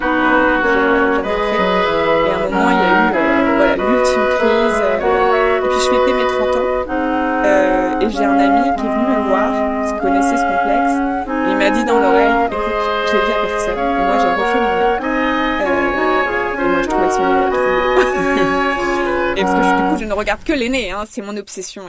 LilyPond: <<
  \new Staff \with { instrumentName = "flute" } { \time 4/4 \tempo 4 = 96 b'4 cis''4 dis''4 e''4 | fis''4 e''4 dis''4 e''4 | fis''8 e''8 dis''2 fis''4~ | fis''4 f''4 dis''2 |
f''4. fis''8 gis''4 fis''8 f''8 | dis''2 f''4 fis''4 | gis''2. fis''4 | gis''2. fis''4 | }
  \new Staff \with { instrumentName = "oboe" } { \time 4/4 fis'2 b'2 | ais'4 gis'8 ais'8 b'2 | cis''4 b'2 gis'4~ | gis'1~ |
gis'2. ais'4 | c''2 cis''2 | dis''4 cis''4. c''8 ais'4 | dis''4 cis''4. b'8 ais'4 | }
  \new Staff \with { instrumentName = "clarinet" } { \time 4/4 dis'4 cis'4 gis'2 | cis'8 dis'8 e'4 fis'4 gis'4 | fis'2. dis'4~ | dis'4 cis'4 c'2 |
cis'2 dis'4 cis'4 | gis'2. ais'4 | dis'4 f'8 fis'8 gis'8 f'8 fis'4~ | fis'2 f'4 cis'4 | }
  \new Staff \with { instrumentName = "bassoon" } { \time 4/4 b4 ais4 gis8 fis8 e4 | fis4 cis'4 b4 ais8 gis8 | ais4 b2 c'4~ | c'4 cis'4 gis2 |
cis'2 c'4 ais4 | gis2 cis'8 c'8 ais4 | c'4 cis'8 dis'8 f'8 cis'8 dis'8 cis'8 | b4 cis'4 cis4 fis4 | }
>>